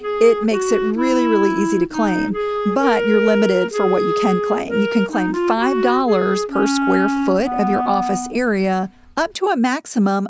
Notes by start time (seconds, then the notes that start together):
0.00 G#4
0.50 F#4
0.94 E4
1.90 D#4
2.31 G#4
2.79 A#4
3.70 G#4
4.68 A#4
5.09 D#4
5.32 F4
5.56 F#4
6.04 G#4
6.48 C#4
7.41 B3